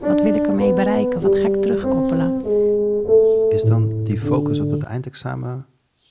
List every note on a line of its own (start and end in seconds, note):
0.02 0.59 D4
0.59 1.19 B3
1.21 1.82 G3
1.83 2.44 C4
2.44 3.04 G#3
3.07 3.63 A3
3.63 4.22 A2
4.22 4.82 D3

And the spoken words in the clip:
Wat wil ik ermee bereiken? Wat ga ik terugkoppelen? Is dan die focus op het eindexamen